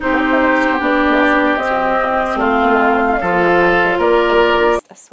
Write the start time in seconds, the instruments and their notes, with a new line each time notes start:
0.00 bassoon C4, clarinet D#4, oboe G4, flute C5
0.78 bassoon B3, clarinet D4, flute D5
1.57 bassoon C4, clarinet C4, flute D#5
2.36 bassoon A3, oboe F4, flute F5
3.20 bassoon F3, clarinet F4, oboe A4
3.98 bassoon A#3, oboe A#4, flute D5